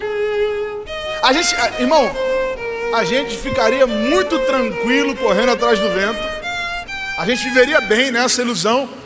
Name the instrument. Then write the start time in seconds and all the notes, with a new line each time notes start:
violin
0.00 G#4
0.86 D#5
1.31 F5
1.71 D#5
1.94 C#5
2.13 C5
2.56 A#4
3.43 C5
3.88 D5
4.30 C5
4.69 A#4
5.15 C5
5.58 D5
5.99 D#5
6.42 F5
6.87 G5
7.31 G#5
7.70 G5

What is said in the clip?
A gente, irmão, a gente ficaria muito tranquilo correndo atrás do vento, a gente viveria bem nessa ilusão,